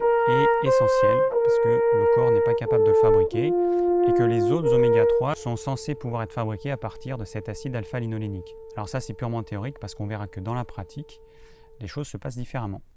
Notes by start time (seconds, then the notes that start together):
0.00 A#4
0.65 C5
1.32 A#4
2.64 A4
3.32 F4
4.62 A#4
5.27 A4